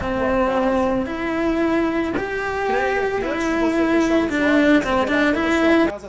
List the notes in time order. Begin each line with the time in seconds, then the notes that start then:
0.01 C4
1.06 E4
2.16 G4
3.21 E4
4.29 D4
4.83 C4
5.07 D4
5.34 E4